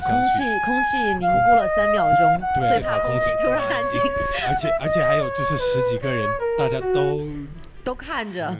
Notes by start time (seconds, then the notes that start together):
0.00 F#5
0.38 G#5
1.21 F5
1.60 D#5
1.97 F5
2.40 F#5
2.60 F5
2.81 D#5
3.58 C#5
4.40 F#5
4.61 E5
4.81 D#5
5.21 C#5
5.59 B4
6.01 C#5
6.39 A#4
6.79 F#4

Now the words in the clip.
空气空气凝固了三秒钟， 对最怕空气突然安静，而且而且还有就是十几个人，大家都都看着。